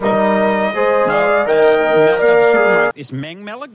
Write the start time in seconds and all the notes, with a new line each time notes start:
0.00 G3 D#4 A#4 D#5
0.74 G#3 G#4 C5
1.09 D5 F5
1.45 D#3 A#4 D#5 G5
2.18 A#3 D5 F5
2.55 G#4